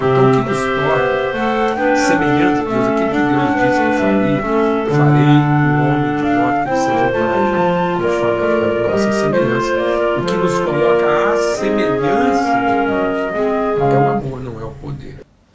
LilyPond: <<
  \new Staff \with { instrumentName = "flute" } { \time 4/4 \tempo 4 = 135 e''2. fis''4 | g''4 fis''4 e''4 fis''4~ | fis''4 e''2 fis''4~ | fis''2 f''4 g''4 |
a''2 d''2 | dis''4 c''4 d''4 c''4 | d''2 dis''4 f''4~ | f''4 dis''2 f''4 | }
  \new Staff \with { instrumentName = "clarinet" } { \time 4/4 g'4 c''2. | b'4 a'2. | b'2 a'2~ | a'2. c''4~ |
c''2 ais'2~ | ais'4 c''4. ais'8 a'4 | ais'2 gis'2 | ais'2 gis'2 | }
  \new Staff \with { instrumentName = "clarinet" } { \time 4/4 c'4 g'2 a'4 | d'2 cis'4 d'4~ | d'2 cis'4 d'4~ | d'2. e'4 |
f'1 | g'4 f'2.~ | f'2 dis'4 cis'4~ | cis'2 c'4 gis4 | }
  \new Staff \with { instrumentName = "double bass" } { \time 4/4 c4 c'4 b4 a4 | b8 cis'8 d'4 a4 d'8 cis'8 | b8 a8 g4 a4 d4~ | d2 d'4 c'8 ais8 |
a8 g8 f4 ais4 a4 | g4 a4 ais4 f4 | ais2 c'4 cis'8 c'8 | ais8 gis8 fis4 gis4 cis4 | }
>>